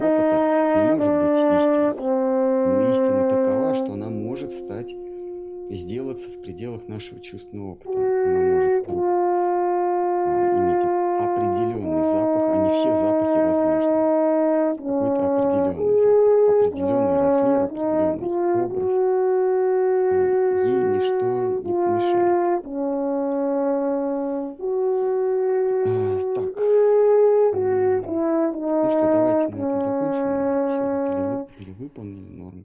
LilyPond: \new Staff \with { instrumentName = "horn" } { \time 4/4 \tempo 4 = 61 dis'4 d'4 c'2 | f'1 | fis'4 f'2. | dis'2. cis'4 |
gis'4 cis'4 dis'8 f'8 fis'4~ | fis'2 f'4 cis'4~ | cis'4 fis'2 gis'4 | fis'8 e'8 dis'4 cis'2 | }